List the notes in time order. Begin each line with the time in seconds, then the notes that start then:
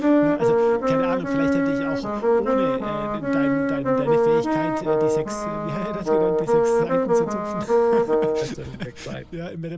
0.00 D4
0.39 A#3
0.80 C4
1.22 C#4
2.02 G#3
2.21 A#3
2.44 C4
2.79 G#3
3.20 C#4
3.84 C4
4.04 A#3
4.43 D#4
4.83 D#3
5.24 G#3
6.04 D#3
6.46 A#3
6.88 C4
7.07 A#3
7.25 G#3
7.67 A#3
8.06 D#3